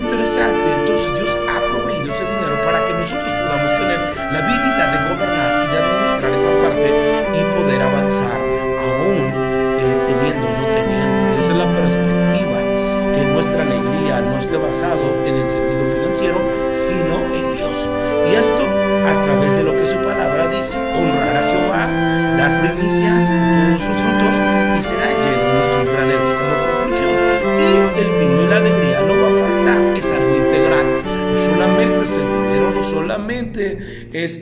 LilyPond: <<
  \new Staff \with { instrumentName = "violin" } { \time 4/4 \tempo 4 = 58 d''2 e''4 f''4 | g''4 f''8 e''8 d''2 | e''2. d''4~ | d''2 c''2~ |
c''4 d''2 e''4 | f''4 g''4 a''4 g''4 | f''4 e''4 f''8 e''8 d''4~ | d''4 c''4 d''4 b'4 | }
  \new Staff \with { instrumentName = "violin" } { \time 4/4 a'4 d''4 cis''4 d''4 | e''4 d''4 g'8 a'8 b'4 | c''4 g'4 a'2 | g'1~ |
g'4. a'8 b'4 c''4~ | c''2. b'4 | d''4 c''2. | b'4 g'4 a'4 g'4 | }
  \new Staff \with { instrumentName = "viola" } { \time 4/4 f'2 a'2~ | a'2 d'4 g'4~ | g'4 c'2. | b2 e'2~ |
e'4 d'4 g'2 | c'8 d'8 e'4 f'8 e'8 d'4 | g'2 f'8 g'8 a'4 | g'8 f'8 e'4 d'2 | }
  \new Staff \with { instrumentName = "cello" } { \time 4/4 d'4 ais4 a4 d'4 | cis'4 d'8 c'8 b8 a8 g4 | c4 c'8 b8 a8 g8 f4 | g2 c2 |
c'4 b4 g4 c'4 | a4 e4 f4 g4 | a8 b8 c'8 b8 a8 g8 f4 | g4 c4 fis4 g4 | }
>>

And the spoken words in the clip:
interesante. Entonces Dios ha proveído ese dinero para que nosotros podamos tener la habilidad de gobernar y de administrar esa parte y poder avanzar aún eh, teniendo o no teniendo. Y esa es la perspectiva que nuestra alegría no esté basado en el sentido financiero, sino en Dios. Y esto a través de lo que su palabra dice, honrar a Jehová, dar primicias con todos nuestros frutos y serán llenos nuestros graneros. Como conclusión, y el vino y la alegría no va a faltar, es algo integral. No solamente es el dinero, no solamente es